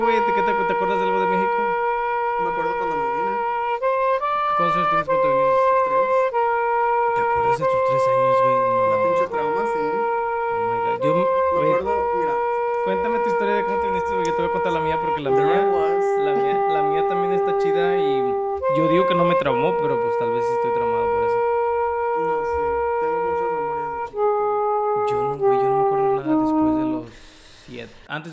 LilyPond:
\new Staff \with { instrumentName = "saxophone" } { \time 4/4 \tempo 4 = 71 ais'1~ | ais'8 c''8 d''4 c''4. ais'8~ | ais'4 c''2 ais'4~ | ais'4 c''4 ais'2~ |
ais'2 g'2~ | g'2 c''4 ais'4~ | ais'1~ | ais'8 gis'4. g'4 dis'4 | }